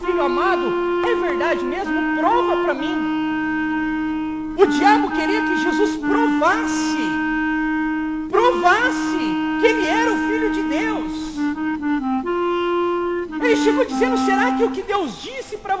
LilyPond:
\new Staff \with { instrumentName = "clarinet" } { \time 4/4 \tempo 4 = 130 f'1 | dis'4 f'4 dis'2~ | dis'2 d'4 dis'4~ | dis'4 d'4 dis'2~ |
dis'2 f'4 dis'4~ | dis'1~ | dis'8 d'8 dis'8 d'8 c'8 f'4.~ | f'8. dis'16 d'4 c'2 | }